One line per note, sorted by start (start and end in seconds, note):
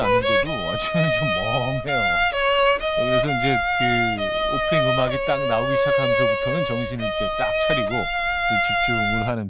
0.02 0.22 B4
0.22 0.45 C#5
0.45 1.85 D#5
1.87 2.32 F5
2.32 2.79 C#5
2.79 3.26 D#5
3.26 4.17 F5
4.17 5.09 D#5
5.09 6.95 C#5
6.99 7.90 D#5
7.90 9.29 F5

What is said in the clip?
않는데도 아침에는 좀 멍해요. 그래서 이제 그 오프닝 음악이 딱 나오기 시작하면서부터는 정신을 이제 딱 차리고 집중을 하는